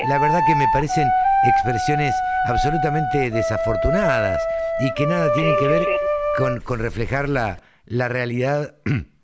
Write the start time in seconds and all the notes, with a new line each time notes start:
0.00 A5
0.86 F#5
1.23 G5
1.62 F#5
3.31 E5
4.94 D5